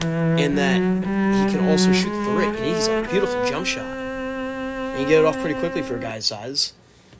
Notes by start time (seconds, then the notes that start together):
0.00 E3
0.51 F#3
1.05 G3
1.53 F#3
2.03 G#3
2.54 A3
3.05 B3
3.54 C4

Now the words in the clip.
and that he can also shoot the three. And he's got a beautiful jump shot. And can get it off pretty quickly for a guy's size